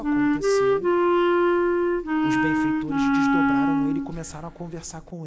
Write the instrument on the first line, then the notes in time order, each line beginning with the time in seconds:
clarinet
0.00 D4
0.40 G4
0.81 F4
2.03 D#4
2.86 C#4